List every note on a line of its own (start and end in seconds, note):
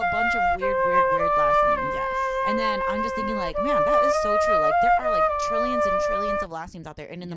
0.00 0.58 F5
0.60 1.18 C5
1.18 1.76 D5
1.76 3.52 C5
3.53 4.12 D5
4.12 4.70 D#5
4.70 5.00 F5
5.01 5.28 D#5
5.28 6.46 D5